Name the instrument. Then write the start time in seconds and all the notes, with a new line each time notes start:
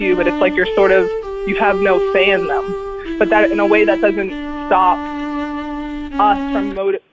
viola
0.00 D4
0.62 A4
1.22 G4
3.05 E4
4.28 D4
6.11 C#4